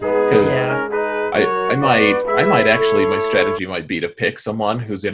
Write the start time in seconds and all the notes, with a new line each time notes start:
0.00 G#3 B3 D#4 G#4
0.66 C#4 A#4
0.89 D#4 G#4 B4
1.33 F#3 F#4 A#4 C#5
1.80 B3 B4 D5
2.26 G#3 E4 E5
2.70 A3 A4 C#5